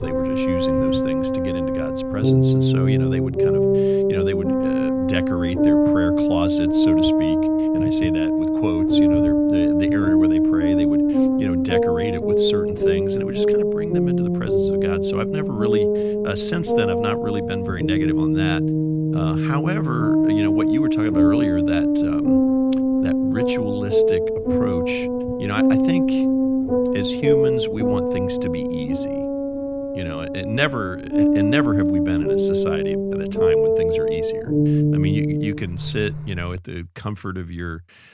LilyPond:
\new Staff \with { instrumentName = "tuba" } { \time 4/4 \tempo 4 = 54 c'2 c4 g4 | c'4 d'4 dis'2 | d'4 dis'8 d'8 c'8 ais8 gis8 g8 | gis8 f8 g4 gis4 ais4 |
dis2 dis'4 d'4 | c'4 b8 a8 b4 c'4 | b8 a8 b4 cis'2 | d'4 g4 a4 d4 | }